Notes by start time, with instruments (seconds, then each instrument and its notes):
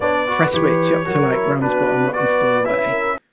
0.00 tuba B3, trombone D4, horn C#5, trumpet D5
0.27 trombone F#4, horn B4
0.52 tuba E3, trombone G4, trumpet C#5
1.05 tuba F#3, trombone F#4, horn A#4
1.32 trombone E4
1.59 tuba B3, trombone D4, horn F#4, trumpet B4
2.12 trombone F#4, horn B4, trumpet D5
2.64 tuba C#4, trombone E4, trumpet E5
2.89 horn A#4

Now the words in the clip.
Prestwich up to like Ramsbottom, Rawtenstall Way,